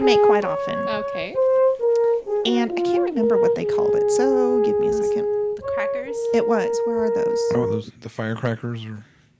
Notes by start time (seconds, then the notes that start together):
0.00 G#4
0.41 C#5
1.34 C5
1.79 A#4
2.26 G#4
2.44 F#4
2.68 F4
3.15 A#4
3.59 G#4
5.61 C#5
6.06 A#4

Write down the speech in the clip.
make quite often, Okay. And I can't remember what they called it. So give me a second. the crackers. It was. Where are those? Oh, those the firecrackers or